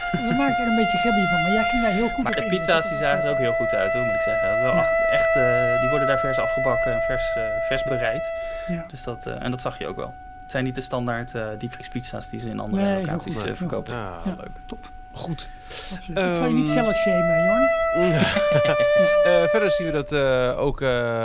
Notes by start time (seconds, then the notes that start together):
0.00 F5
2.25 E5
8.88 F#5
16.68 E5
18.33 D5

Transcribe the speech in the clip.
We maken er een beetje een gebbetje van, maar jij ging daar heel goed Maar op de in, dus pizza's dat die zagen er ook heel goed uit, hoor, moet ik zeggen. Het Wel Ja. echt, echt, eh, die worden daar vers afgebakken en vers, eh, vers bereid. Ja. Dus dat, eh, en dat zag je ook wel. Het zijn niet de standaard eh diepvriespizza's die ze in andere Nee, locaties goed. verkopen. Ja, Ja. leuk. Top. Goed. Ik zal je niet Ehm, zelf shamen, Jorn. Eh, verder zien we dat eh, ook eh